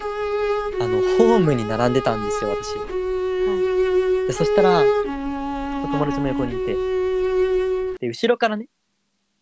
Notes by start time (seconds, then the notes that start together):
0.00 G#4
0.72 F#4
1.44 G#4
2.89 F#4
4.35 G#4
5.04 C#4
6.50 F#4